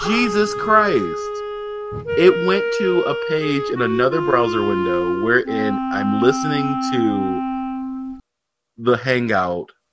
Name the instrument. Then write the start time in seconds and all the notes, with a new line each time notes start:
clarinet
0.01 G#4
2.05 A#4
3.39 G#4
3.74 F#4
4.08 F4
5.43 C4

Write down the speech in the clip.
Jesus Christ. It went to a page in another browser window wherein I'm listening to the Hangout.